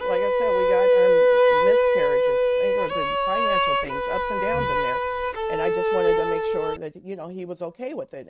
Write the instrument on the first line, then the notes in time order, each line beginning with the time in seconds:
violin
0.00 B4
2.89 C#5
3.88 B4
5.34 A4